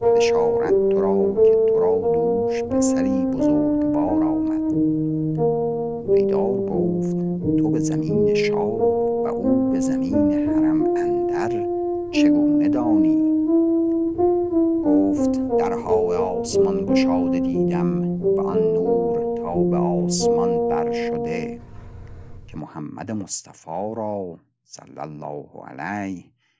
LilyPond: \new Staff \with { instrumentName = "tuba" } { \time 4/4 \tempo 4 = 89 ais4 g4 a4 ais4 | c'4 d'4 dis'4 dis4 | ais4 g4 f4 dis4 | gis4 ais4 c'4 d'8 dis'8 |
f'2 d'4 dis'4 | e'4 f'8 e'8 d'8 c'8 ais8 a8 | ais8 g8 c'4 f4 g8 a8 | ais4 f4 ais2 | }